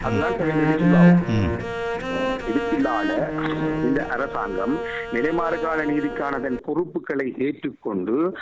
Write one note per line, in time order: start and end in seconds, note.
0.02 0.40 A#3
0.40 0.79 D#3
0.79 1.19 F3
1.20 1.60 A#2
1.60 2.00 A#3
2.00 2.39 C4
2.39 2.79 A#3
2.81 3.19 D#4
3.19 3.99 D#3
4.02 6.59 A#3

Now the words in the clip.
அதுதான் சவேந்திர ரெட்டி சில்வாவும். இதுக்குள்ளால இந்த அரசாங்கம் நிலைமாறு கால நீதிக்கான தன் பொறுப்புகளை ஏற்றுக்கொண்டு